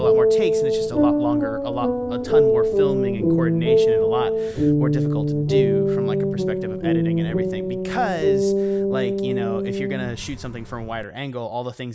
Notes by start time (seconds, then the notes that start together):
0.00 A3
0.95 D4
1.38 C#4
1.81 B3
2.30 A3
2.72 G3
3.22 E3
3.64 A3
4.57 D3
5.48 G3
6.37 F#3
6.82 E3
7.32 F#3
8.19 G3